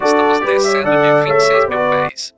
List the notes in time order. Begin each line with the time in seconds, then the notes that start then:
0.00 D4 F#4 A4 D5
0.40 G3 G4 B4
0.63 C#5 E5
0.83 D3 A4 D5 F#5
1.26 A3 C#5 E5
1.52 G4
1.66 B3 F#4 B4 D5